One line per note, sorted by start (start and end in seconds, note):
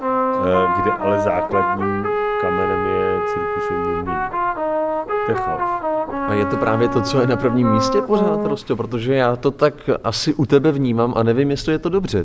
0.00 0.50 C4
0.53 0.99 F4
0.99 1.50 D#4
1.52 1.77 F4
1.79 2.03 G4
2.03 4.05 G#4
4.06 4.31 F#4
4.32 4.56 F4
4.56 5.06 D#4
5.08 5.34 G#4
5.34 5.59 F#4
5.59 5.81 F4
5.81 6.07 D#4
6.10 7.60 C#4
7.60 8.08 C4
8.08 8.58 G#3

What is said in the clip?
eh, kde ale základním kamenem je cirkusový umění. To je chaos. A je to právě to, co je na prvním místě pořád, Rostě, protože já to tak asi u tebe vnímám a nevím, jestli je to dobře.